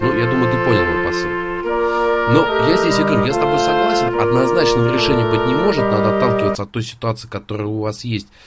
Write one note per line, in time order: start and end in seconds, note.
0.00 1.63 F3
0.00 2.46 F4
0.00 1.64 A4
0.00 1.64 C5
1.63 2.45 A#3
1.63 3.28 A#4
1.63 2.46 D5
2.45 2.86 A3
2.45 3.29 G4
2.45 3.28 D#5
2.86 3.27 G3
3.28 4.10 A3
3.28 5.74 F4
3.28 4.10 C5
3.28 4.12 F5
4.11 4.93 A#3
4.11 6.55 A#4
4.11 5.74 D5
4.94 5.75 A3
5.74 6.55 G3
5.74 6.55 G4
5.74 6.55 D#5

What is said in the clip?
Ну, я думаю, ты понял мой посыл. Но я здесь, я говорю, я с тобой согласен, однозначного решения быть не может, надо отталкиваться от той ситуации, которая у вас есть,